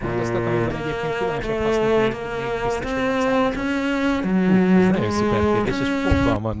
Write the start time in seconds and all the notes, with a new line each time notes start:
0.02 A#2
0.71 A#3
1.42 A3
2.12 A#3
2.83 C4
3.55 C#4
4.24 F#3
4.94 G#3
5.70 C#4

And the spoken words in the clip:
gondoztak, amiből egyébként különösebb hasznuk még, még biztos, hogy nem származott. Hú, ez nagyon szuper kérdés, és fogalmam